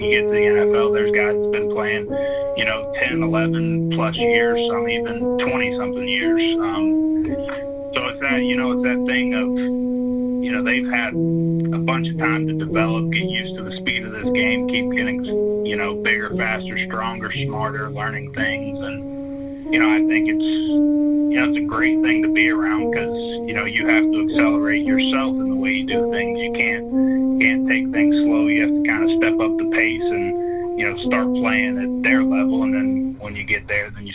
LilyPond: \new Staff \with { instrumentName = "tuba" } { \time 4/4 \tempo 4 = 58 gis2 cis'4 e4 | ais4 b4 e'8 dis'8 cis'4 | b2~ b8. e4 dis16~ | dis16 e8 fis4 b4 gis4 fis16~ |
fis8. cis4 cis'4~ cis'16 dis'4 | d'4 dis'4 ais4 dis'8 d'8 | c'4 ais4 c'4 d'4 | e'4 f'4 b4 c'4 | }